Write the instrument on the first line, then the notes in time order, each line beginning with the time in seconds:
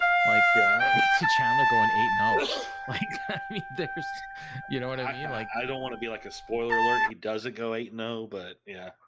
trumpet
0.00 F5
0.79 G5
1.22 A5
2.43 G5
6.69 A5